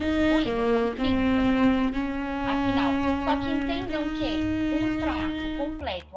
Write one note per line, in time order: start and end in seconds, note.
0.00 0.45 D#4
0.45 0.94 A#3
0.98 1.93 C4
1.93 3.86 C#4
3.88 5.81 D#4